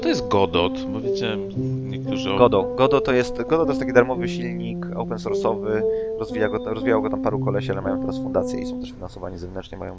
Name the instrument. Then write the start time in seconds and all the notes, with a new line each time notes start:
tuba
0.00 B3
0.52 C4
1.02 G3
1.55 C3
2.05 C4
2.58 B3
2.82 A3
3.07 B3
3.62 C4
4.13 F3
5.27 G3
5.78 A3
6.29 B3
6.79 C4
7.30 C3
7.84 C4
8.35 B3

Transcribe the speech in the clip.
to jest Godot? Bo widziałem niektórzy... Godot. Godot to jest, Godot to jest taki darmowy silnik open source'owy, rozwija go, rozwijało go tam paru kolesi, ale mają teraz fundację i są też finansowani zewnętrznie, mają